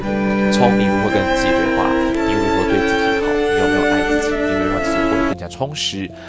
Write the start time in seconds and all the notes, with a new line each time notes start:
0.00 G3 D4 B4 G5
1.06 C4 E4 C5
1.62 A#4
2.14 C#4 A4 A5
2.68 G5
3.19 D4 F#5
4.31 E5
4.81 C#4 E4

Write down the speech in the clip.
从你如何跟自己对话，你如何对自己好，你有没有爱自己，你有没有让自己活得更加充实？